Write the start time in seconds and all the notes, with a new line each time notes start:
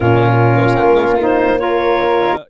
0.00 A#2 C#4 F4 A#4
0.78 A#3
1.19 D#4 C5
1.58 F4 A#4 C#5